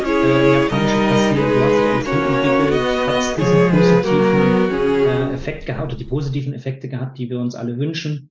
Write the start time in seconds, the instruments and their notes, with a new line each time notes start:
0.00 cello C#4, viola E4, violin C#5
0.07 violin G#4
0.69 cello G3, viola D#4, violin A#4 D#5
1.34 cello G#3, violin G#4 B4
2.01 cello A#3, viola C#4, violin F#4 C#5
2.68 cello B3, viola B3, violin D#5
3.35 cello F3, viola G#3, violin G#4 C#5
3.72 violin B4
4.03 cello F#3, viola A#3, violin F#4 A#4
4.36 viola B3
4.69 cello C#3, viola C#4, violin G#4